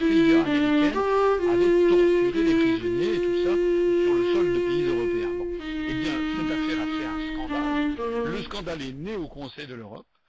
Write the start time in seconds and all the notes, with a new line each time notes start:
0.00 E4
0.44 D4
0.94 G4
1.38 F4
2.33 E4
2.80 F4
5.59 D#4
7.49 D4
7.97 A#3